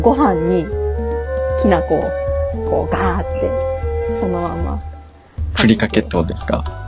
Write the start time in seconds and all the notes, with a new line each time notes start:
0.00 A#4
0.65 G#4
0.94 A#4
1.25 C5
1.91 C#5
2.54 A4
2.84 A#4
3.20 C5
3.81 A#4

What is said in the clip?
ご飯にきな粉をこうガーってそのまま。ふりかけってことですか？